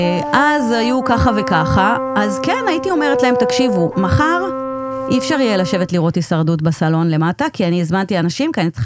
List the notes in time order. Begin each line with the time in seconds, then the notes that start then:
0.00 D4
0.97 C4
2.92 B3
3.93 C4